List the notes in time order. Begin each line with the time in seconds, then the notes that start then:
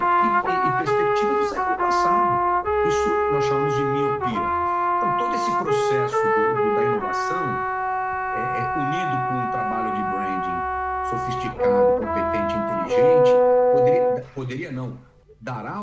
0.00 F4
0.45 F#4
0.85 G#4
1.56 F#4
1.78 F4
2.64 G#4
4.20 F#4
4.34 F4
5.65 G#4
6.12 A4
6.55 G#4
7.00 F#4
11.57 B3
12.02 E4
12.88 B3